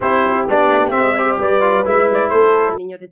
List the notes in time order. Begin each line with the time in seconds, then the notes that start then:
0.00 C4 E4 G4 C5
0.47 B3 D4 D5
0.90 C4 E5
1.15 G4 C5
1.38 G3 B4 D5
1.60 F4
1.85 G#3 E4 E5
2.13 D5
2.29 A3 A4 C5